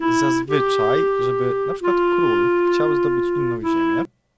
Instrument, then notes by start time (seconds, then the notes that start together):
clarinet
0.00 E4
0.47 G4
1.80 F4
3.60 E4